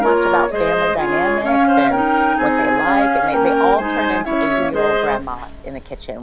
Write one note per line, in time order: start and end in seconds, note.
0.00 0.49 A#3
0.00 0.49 F4
0.00 0.47 A#4
0.00 0.51 C#5
0.49 0.96 G#3
0.49 0.95 G#4
0.49 0.97 C5
0.49 0.98 D#5
0.96 1.42 C#3
0.96 1.42 F4
0.96 1.44 G#4
0.96 1.45 C#5
1.42 1.88 C#4
1.42 2.36 C#4
1.42 1.67 C#5
1.42 1.91 F5
1.67 1.90 C5
1.90 2.84 D#4
1.90 2.37 A#4
1.90 2.38 G5
2.37 2.83 C4
2.37 3.30 G#4
2.37 2.85 G#5
2.83 3.30 C#4
2.83 3.78 C#4
2.83 3.32 F5
3.32 3.78 A#3
3.32 3.77 A#4
3.32 3.78 G5
3.77 4.25 G#3
3.77 4.23 D#4
3.77 4.24 C5
3.77 4.24 G#5
4.23 4.72 C#4
4.23 4.47 E4
4.23 4.72 C#5
4.23 4.71 E5
4.52 4.70 A#3
4.52 4.58 F#4
4.72 5.19 G#3
4.72 5.18 G#4
4.72 5.20 C5
4.72 5.20 D#5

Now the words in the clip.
much about family dynamics and what they like and they, they all turn into 80 year old grandmas in the kitchen